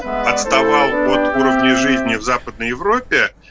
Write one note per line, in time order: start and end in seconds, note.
0.00 0.47 G#3
0.00 0.45 B3
0.00 0.43 B4
0.00 0.23 E5
0.23 0.44 D5
0.44 0.88 A3
0.44 0.89 E4
0.44 1.09 A4
0.44 0.87 C5
0.88 1.32 B3
0.88 1.31 D4
0.88 1.32 D5
1.11 2.19 G4
1.31 2.18 C4
1.31 2.18 E5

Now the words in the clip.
отставал от уровня жизни в Западной Европе,